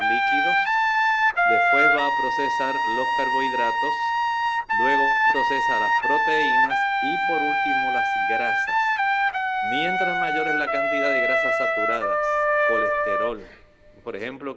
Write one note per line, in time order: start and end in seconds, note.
0.00 0.65 G5
0.65 1.32 A5
1.36 1.97 F5
1.97 4.64 A#5
4.68 5.34 A5
5.34 6.01 A#5
6.02 6.68 A5
6.69 8.67 G5
8.67 8.98 A5
8.98 9.31 G5
9.33 10.66 F#5
10.66 12.00 E5
12.01 13.34 D5